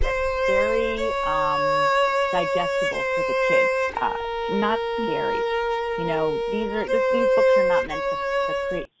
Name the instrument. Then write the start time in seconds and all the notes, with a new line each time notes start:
violin
0.02 C5
0.97 C#5
2.93 C5
3.95 A#4
6.87 C5
7.90 C#5